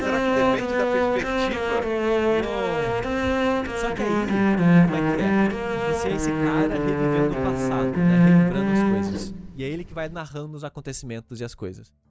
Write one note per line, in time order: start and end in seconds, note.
0.00 0.59 C4
0.59 1.20 B3
1.22 1.51 C4
1.51 1.82 A#3
1.82 2.43 A3
2.43 3.03 A#3
3.03 3.64 C4
3.65 3.96 A#3
3.97 4.28 G#3
4.29 4.58 G3
4.58 4.88 F3
4.88 5.18 D#3
5.20 5.50 G3
5.50 6.10 A#3
6.10 6.71 D#3
6.72 7.32 D3
7.32 7.93 C3
7.95 8.52 F3
8.52 9.13 G3